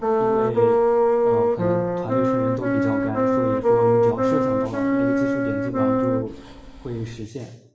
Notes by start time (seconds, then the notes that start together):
0.00 A3
0.53 A#3
1.57 F3
2.07 C4
2.59 C#4
3.13 C4
3.62 A#3
4.16 C4
4.71 C#4
5.72 C4